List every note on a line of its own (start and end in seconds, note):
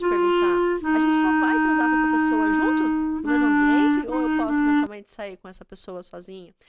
0.00 0.80 F4
0.80 3.22 D#4
3.22 4.04 D4
4.08 4.46 D#4
4.46 4.86 D4